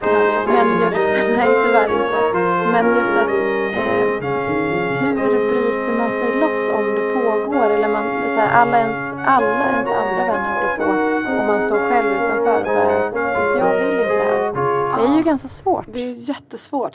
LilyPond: <<
  \new Staff \with { instrumentName = "trumpet" } { \time 4/4 \tempo 4 = 128 c''4 cis''4 dis''4 f''4 | cis''4 c''4 ais'4 dis''4~ | dis''4 f''2 dis''4~ | dis''1 |
f''2.~ f''8 fis''8 | gis''4 ais''4 gis''4 fis''4~ | fis''4 f''4. fis''8 gis''8 fis''8 | f''4 dis''2 cis''4 | }
  \new Staff \with { instrumentName = "horn" } { \time 4/4 gis'2 ais'4 c''4 | f'8 ais'4 a'8 f'4 ais'4 | gis'1~ | gis'1~ |
gis'1 | cis''2~ cis''8 b'8 ais'4 | gis'2 ais'4 c''4 | cis''4. c''16 ais'16 c''4 gis'4 | }
  \new Staff \with { instrumentName = "trombone" } { \time 4/4 dis'4 f'4 dis'4 c'4 | cis'8 dis'8 f'4 cis'2 | c'4 cis'2 c'4~ | c'1 |
cis'1 | f'4 fis'4 f'4 fis'4 | dis'4 cis'2 dis'4 | cis'8 f'8 ais'4 gis'8 fis'8 f'4 | }
  \new Staff \with { instrumentName = "tuba" } { \time 4/4 gis4 g8 f8 g4 a4 | ais4 f4 ais8 gis8 g4 | gis4 cis8 dis8 f8 cis8 gis4~ | gis1 |
cis'2 cis2 | cis'8 c'8 ais8 fis8 cis'4 dis'4 | c'4 cis'4 ais4 gis4 | ais8 gis8 fis4 gis4 cis4 | }
>>